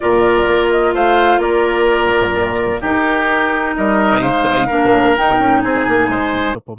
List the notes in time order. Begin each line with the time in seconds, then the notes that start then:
0.00 A#2 F4 A#4 D5
0.47 A#3
0.70 D#5
0.94 A3 C5 F5
1.38 A#3 A#4 D5
2.34 A#2
2.80 D#4 G4 A#4
3.76 G3 A#4 D#5
4.20 G#3 C5 F5
4.66 A#3 D4 A#4
5.16 D#4 G5
5.39 C#4
5.61 C4 G#4 G#5
5.88 A#3
6.08 G#3 C5